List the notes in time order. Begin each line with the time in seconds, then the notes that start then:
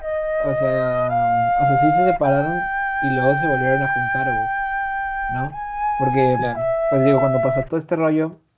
0.00 D#5
1.09 F5
2.22 G5
5.51 G#5
6.55 E5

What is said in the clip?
o sea, o sea, sí se separaron y luego se volvieron a juntar, güey, ¿no? Porque, Claro. pues digo, cuando pasó todo este rollo